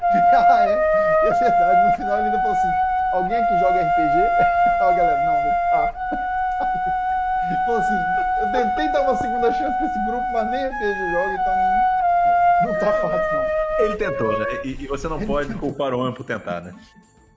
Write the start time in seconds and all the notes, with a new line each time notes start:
0.00 F5
0.66 D#5
1.30 F5
1.98 F#5
3.29 F5
5.93 F#5
10.69 G#5
11.35 F#5
12.01 F5
12.65 D#5
14.01 C#5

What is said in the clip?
ah, é. E é verdade, no final ele ainda falou assim: alguém aqui joga RPG? Aí a galera, não, né? Ah, saiu. Falou assim: eu tentei dar uma segunda chance pra esse grupo, mas nem RPG joga, então não, não tá fácil, não. Ele tentou, né? E, e você não pode culpar o homem por tentar, né?